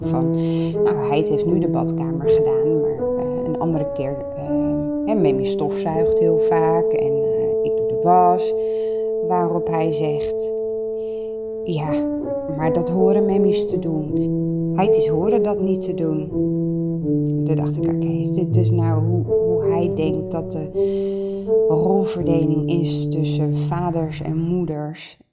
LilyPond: \new Staff \with { instrumentName = "tuba" } { \time 4/4 \tempo 4 = 81 e4 gis4 e4 a4 | b4 cis'4 d'4 g4 | a1~ | a1 |
d'8 cis'8 b8 a8 gis8 fis8 e4 | a8 gis8 fis4 e4 d4 | e4 a,4 a8 g8 fis4 | g4 a4 d2 | }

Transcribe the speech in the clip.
van, nou, hij heeft nu de badkamer gedaan, maar uh, een andere keer, hè, Memi stofzuigt heel vaak en ik doe de was. Waarop hij zegt, ja, maar dat horen memmies te doen. Hij is horen dat niet te doen. En toen dacht ik, oké, is dit dus nou hoe, hoe hij denkt dat de rolverdeling is tussen vaders en moeders?